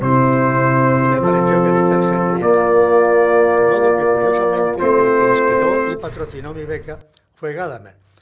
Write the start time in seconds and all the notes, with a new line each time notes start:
0.00 C3 C4 E4 C5
1.20 F3 F4 A4
2.40 A#3 D5
4.79 A3 C4 C5